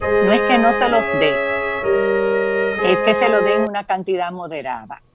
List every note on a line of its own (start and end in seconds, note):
0.00 0.89 G#3
0.00 1.83 G#4
0.00 0.93 C5
0.00 0.92 D#5
0.89 1.81 C#4
0.89 1.84 E5
0.95 2.79 C#5
1.83 2.75 G3
1.83 2.75 A#4
1.83 3.67 D#5
2.76 3.67 G#3
2.76 3.67 G#4
2.76 3.67 C5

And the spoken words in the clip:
No es que no se los dé, es que se lo den una cantidad moderada.